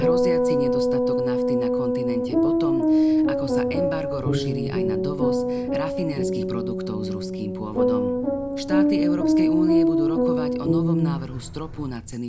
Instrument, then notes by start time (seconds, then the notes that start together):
tuba
0.00 B3
2.32 E4
2.78 D#4
3.24 C#4
3.48 B3
3.73 C#4
4.25 C#3
4.73 F#3
5.19 B3
5.67 C#4
6.16 F#3
7.75 B3
8.23 C#4
8.69 D4
9.19 D#4
9.67 E4
10.15 B3
10.64 E3